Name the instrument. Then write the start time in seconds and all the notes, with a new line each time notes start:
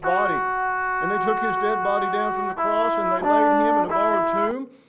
trombone
0.03 F#4
2.57 E4
3.23 D4
3.90 E4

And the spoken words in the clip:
body. And they took his dead body down from the cross and they laid him in a borrowed tomb.